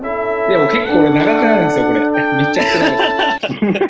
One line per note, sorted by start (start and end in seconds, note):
0.00 0.85 C#4
0.00 0.87 E4
0.00 3.38 A4
0.00 0.84 E5
0.84 2.55 D4
0.84 2.54 D4
0.84 2.11 F#5
2.13 2.55 G5
2.54 3.38 C#4
2.54 3.38 E4
2.54 3.38 A5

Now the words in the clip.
でも結構俺長くなるんですよ、これ。めっちゃ長くなる。